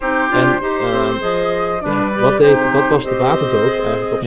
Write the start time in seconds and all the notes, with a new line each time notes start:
0.00 C4 D#4 G4 C5
0.29 D4 F4
0.60 D#4 G4 C5
0.91 C4
1.18 F3 G#4 D#5
1.80 G3 D4 B4 D5
2.13 G4
2.41 C3 D#4 G4 C5
2.99 C4 G4 C5 D#5
3.62 G#4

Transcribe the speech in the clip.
en ehm, ja, wat, deed, wat was de waterdoop eigenlijk op Ja.